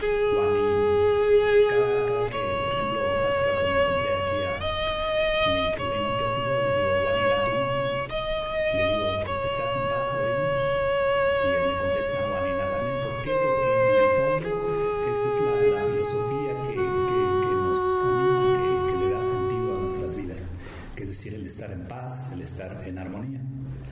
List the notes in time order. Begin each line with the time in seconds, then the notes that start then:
0.00 G#4
2.31 C#5
4.60 D#5
5.77 C#5
8.09 D#5
9.26 C#5
13.25 C5
14.43 G#4
16.74 F#4